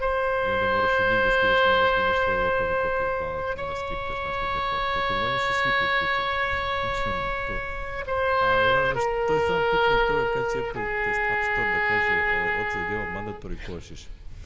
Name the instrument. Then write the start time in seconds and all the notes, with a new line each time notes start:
oboe
0.00 C5
3.57 C#5
8.06 C5
8.94 A#4
10.74 G#4